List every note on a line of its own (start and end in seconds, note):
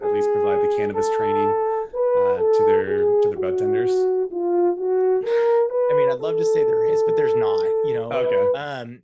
0.01 0.93 G#4
0.93 1.89 A4
1.93 2.37 B4
2.37 2.84 A4
2.86 3.34 G#4
3.35 4.30 F#4
4.30 4.77 F4
4.77 5.22 F#4
5.22 5.69 A#4
5.69 6.17 B4
6.19 8.10 A4
8.10 8.57 B4